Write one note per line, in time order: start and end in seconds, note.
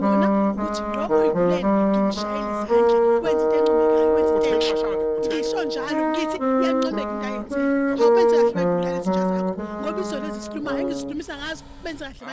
0.00 0.53 G3
0.56 1.07 G#3
1.07 1.33 D#3
1.33 1.60 F3
1.60 2.14 G3
2.14 2.67 G#3
2.67 3.21 A#3
3.23 5.87 D#3
5.87 6.38 D#4
6.38 6.90 C4
6.90 7.43 G#3
7.49 7.97 C#4
7.97 8.50 A#3
8.54 9.04 F3
9.04 9.56 F#3
9.56 10.61 G#3
10.61 11.15 C#3